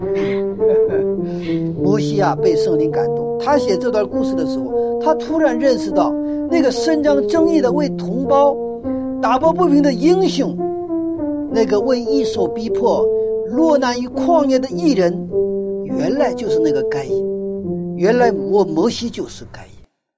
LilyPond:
\new Staff \with { instrumentName = "tuba" } { \time 4/4 \tempo 4 = 102 g4 a8 g8 f8 e8 d4 | a4 ais4 b4 c'4 | ais4 dis'4 d'4 c'8 ais8 | gis8 g8 f4 ais4 c'4 |
f2 f'8 e'8 d'8 c'8 | ais8 a8 ais8 g8 a4 b4 | c'4 f4 g4 c'8 b8 | a4 g4 f4 g4 | }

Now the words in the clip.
摩西啊，被圣灵感动，他写这段故事的时候，他突然认识到，那个伸张正义的为同胞打抱不平的英雄，那个为义受逼迫、落难于旷野的艺人，原来就是那个该隐。原来我摩西就是该隐，